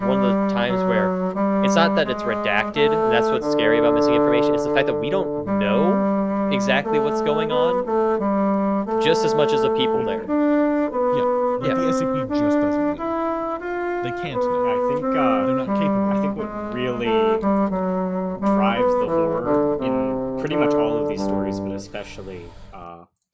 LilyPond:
\new Staff \with { instrumentName = "bassoon" } { \time 4/4 \tempo 4 = 88 g4 fis4 g4 gis4 | a4 d2. | g2 a4 b8 a8 | g4 a2 d'4 |
b4 c'4 d'4 e'4 | f'4 b4 c'4 g4 | gis4 a8 g8 fis4 g8 b8 | e8 d8 c4 d4 g,4 | }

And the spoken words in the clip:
one of the times where it's not that it's redacted and that's what's scary about missing information it's the fact that we don't know exactly what's going on just as much as the people there Mhm. Yeah, like Yeah. the SCP just doesn't know. They can't know. Yeah, I think uh, They're not capable. I think what really drives the horror in pretty much all of these stories, but especially uh,